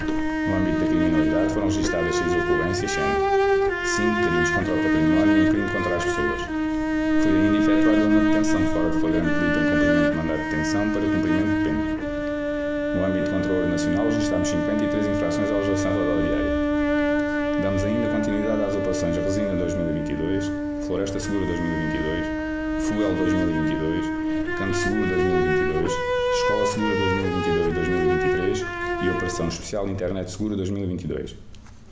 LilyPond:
\new Staff \with { instrumentName = "cello" } { \time 4/4 \tempo 4 = 65 dis'2 f'4 g'4 | f'4 dis'4 f'4 dis'4~ | dis'2 d'4 dis'4~ | dis'4 d'2.~ |
d'1~ | d'2. dis'4~ | dis'2~ dis'8 f'8 fis'4 | b'4 ais'8 gis'8 fis'4 f'4 | }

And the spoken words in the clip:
No âmbito da criminalidade foram registradas 6 ocorrências, sendo 5 crimes contra o património e um crime contra as pessoas. Foi ainda efetuada uma detenção fora de flagrante delito em cumprimento de mandado de detenção para cumprimento de pena. No âmbito de controle nacional, registámos 53 infrações à legislação rodoviária. Damos ainda continuidade às operações Resina 2022, Floresta Segura 2022, Fuel 2022, Campo Seguro 2022, Escola Segura 2022-2023 e Operação Especial Internet Segura 2022.